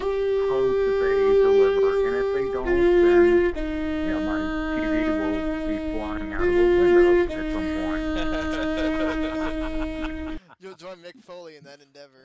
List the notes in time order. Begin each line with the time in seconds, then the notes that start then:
0.00 G4
2.64 F4
3.55 D#4
6.39 F4
7.28 D#4